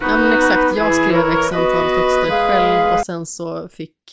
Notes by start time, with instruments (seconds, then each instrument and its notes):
0.00 bassoon B3, clarinet D#4, oboe F#4, flute B4
0.75 bassoon E3, clarinet E4, oboe G#4
1.12 oboe A#4, flute C#5
1.51 bassoon B3, clarinet F#4, oboe B4, flute D#5
2.27 bassoon G#3, clarinet G#4, flute F5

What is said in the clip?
Ja, men exakt. Jag skrev x antal texter själv och sen så fick